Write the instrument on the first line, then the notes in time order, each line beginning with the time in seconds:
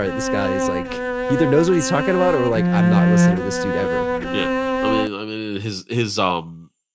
cello
0.05 C4
0.86 B3
1.67 C4
2.54 F3
3.37 B3
4.23 C4